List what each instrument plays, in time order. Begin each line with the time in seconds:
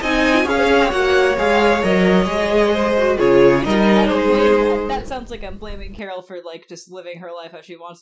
0.00 cello C4, viola D#4, violin D#5 G#5
0.44 cello C#4, viola G#4, violin C#5 F5
0.90 cello A#3, viola F#4, violin F#5
1.37 cello G#3, viola G#4, violin F5
1.82 cello F#3, viola A#4, violin D#5
2.25 cello G#3, viola G#4
2.73 violin C5
2.97 viola F#4
3.17 cello C#3, viola F4, violin G#4 C#5
3.61 cello G3, viola D#4, violin A#4 D#5
4.07 cello G#3, violin G#4 C5